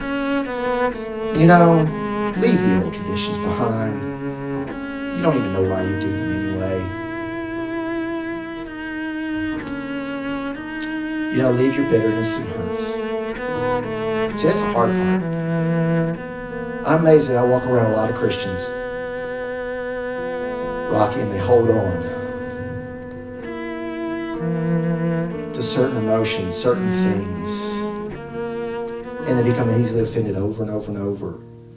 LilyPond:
\new Staff \with { instrumentName = "cello" } { \time 4/4 \tempo 4 = 64 cis'8 b8 a4 gis8 fis8 gis4 | cis4 cis'4 dis'4 e'4~ | e'4~ e'16 dis'4 cis'4 dis'8.~ | dis'16 e'4 a4 b8 a8 gis8 fis16~ |
fis16 e4 b2~ b8.~ | b1~ | b4 e'4 e4 a4~ | a8 fis8 gis4 ais4 b4 | }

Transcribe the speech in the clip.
You know, Leave the old traditions behind. You don't even know why you do them anyway. You know, leave your bitterness and hurts. See, that's the hard part. I'm amazed that I walk around a lot of Christians, Rocky, and they hold on to certain emotions, certain things, and they become easily offended over and over and over